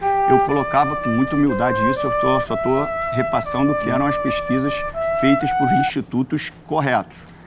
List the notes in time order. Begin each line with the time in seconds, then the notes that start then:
0.01 G4
0.47 D5
1.48 C5
1.96 D5
2.47 E5
3.44 D5
4.93 E5
5.40 F#5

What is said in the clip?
eu colocava com muita humildade isso, eu tô, só estou repassando o que eram as pesquisas feitas por institutos corretos.